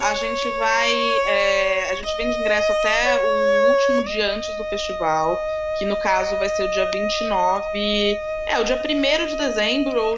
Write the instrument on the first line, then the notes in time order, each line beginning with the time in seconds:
violin
0.00 C#5
2.03 D#5
3.05 C#5
4.05 D#5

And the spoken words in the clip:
a gente vai, é, a gente vende ingresso até o último dia antes do festival, que no caso vai ser o dia 29, é, o dia 1 de dezembro ou